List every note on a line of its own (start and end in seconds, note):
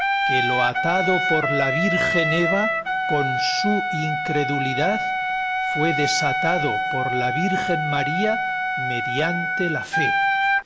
0.00 0.71 G5
0.73 1.42 F#5
1.42 2.83 E5
2.85 9.90 F#5
9.91 10.62 G5